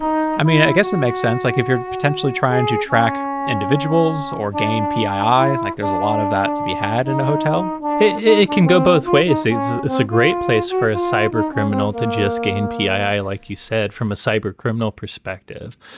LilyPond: \new Staff \with { instrumentName = "saxophone" } { \time 4/4 \tempo 4 = 146 dis'4 e'4 fis'2~ | fis'2 gis'4 cis'4~ | cis'2. d'4~ | d'4 e'4 d'2~ |
d'4 dis'2 d'4 | dis'8 d'8 c'4 f'8 dis'8 cis'4 | c'8 f'4. fis'8 f'4 dis'8 | cis'8 c'8 ais2. | }